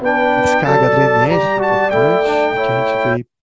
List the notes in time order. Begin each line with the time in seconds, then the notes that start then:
0.00 B3 D4 B4 G5
0.64 F#3 A4 D5 A5
1.29 G3 G4 A#5
1.58 F#4 A5
1.90 A3 E4 G5
2.24 D4
2.55 E4 C#5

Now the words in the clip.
descarga adrenérgica importante, que a gente vê